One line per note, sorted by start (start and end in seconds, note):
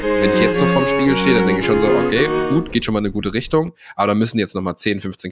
0.00 0.25 G#3
0.00 0.53 D#4
0.00 1.07 G#4
0.00 0.54 C5
0.25 0.52 F#3
0.52 0.78 F3
0.52 1.86 C#4
0.52 1.06 C#5
0.82 1.07 C#3
1.06 1.60 F#3
1.06 1.60 F#4
1.06 1.59 A#4
1.61 2.14 C#3
1.61 2.14 F4
1.61 2.13 G#4
1.86 2.13 B3
2.13 2.68 D#3
2.13 2.68 A#3
2.13 2.68 D#4
2.13 2.66 F#4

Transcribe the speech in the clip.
Und wenn ich jetzt so vorm Spiegel stehe, dann denke ich schon so, okay, gut, geht schon mal in eine gute Richtung, aber da müssen jetzt noch mal 10, 15